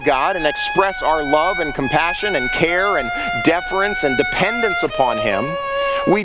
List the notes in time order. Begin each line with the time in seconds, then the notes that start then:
0.00 G#5
0.87 F#5
1.80 G#5
2.19 F#5
2.66 F5
3.56 F#5
4.43 F5
4.89 D#5
5.30 C#5